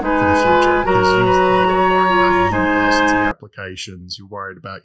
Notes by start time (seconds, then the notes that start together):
0.00 G#3 D#4 B4 G#5
0.43 F4
0.83 F#3 F#4 A#4 A#5
1.25 B4
1.68 C#5
2.07 F4
2.49 G#3 D#4 C5 G#5